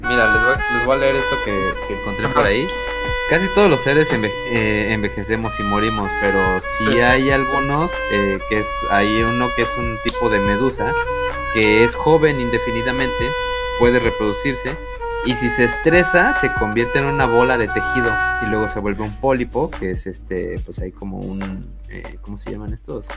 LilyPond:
\new Staff \with { instrumentName = "oboe" } { \time 4/4 \tempo 4 = 102 fis'4 gis'8 b'4 cis''8 b'4~ | b'1~ | b'4~ b'16 dis''4 gis'4 cis''8 c''16~ | c''16 cis''4 c''4 cis''4.~ cis''16~ |
cis''4~ cis''16 b'4 ais'8 b'8 cis''8 ais'16~ | ais'16 b'2.~ b'8.~ | b'4. ais'8 gis'4 fis'4~ | fis'8 b'8 ais'4 fis'2 | }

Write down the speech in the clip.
Mira, les voy, les voy a leer esto que, encontré por ahí. Casi todos los seres eh, envejecemos y morimos, pero si hay algunos, eh, que es, hay uno que es un tipo de medusa, que es joven indefinidamente, puede reproducirse, y si se estresa, se convierte en una bola de tejido y luego se vuelve un pólipo, que es este, pues hay como un, eh, ¿cómo se llaman estos?